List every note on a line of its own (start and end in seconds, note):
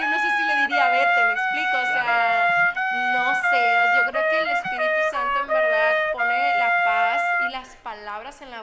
0.00 0.68 G#5
0.70 1.35 F5
1.35 2.03 F#5
2.06 2.74 F5
2.75 3.42 F#5
3.42 4.10 F5
4.13 4.44 D#5
4.44 4.61 F5
4.64 4.78 F#5
4.78 5.12 D#5
5.13 5.47 C#5
5.48 6.16 D#5
6.17 7.54 F5